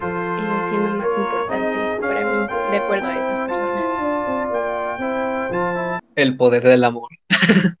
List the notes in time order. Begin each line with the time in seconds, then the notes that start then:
0.00 F3 F4 A4 C5
1.01 A#3 A#4 C#5
1.47 C4 D#4 G#4 D#5
1.99 C#4 F5
2.22 C4
2.48 A#3 F4 C#5 G5
3.00 C4 E4 C5
3.48 F4 A5
3.75 E4
3.98 D4 D5
4.26 C4
4.50 A#3 G5
4.98 C4 E4 C5
5.50 F3 F4 A5
5.75 E4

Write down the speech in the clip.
eh, siendo más importante para mí, de acuerdo a esas personas. El poder del amor.